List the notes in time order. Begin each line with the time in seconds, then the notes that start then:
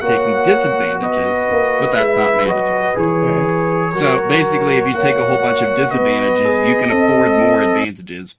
0.00 A#3 F#4 C#5 F#5
0.99 B3 B4 D#5
1.50 A#3
1.96 G#3 E4 E5
2.44 F#3 F#4 D#5
2.94 E3 G#4 C#5
3.92 F#3 F#4 A#4
4.93 A#3 C#5 F#5
5.90 B3 B4 D#5
6.43 G#4
6.88 C4 A4 D#5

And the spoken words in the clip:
taking disadvantages, but that's not mandatory. Okay. So basically, if you take a whole bunch of disadvantages, you can afford more advantages,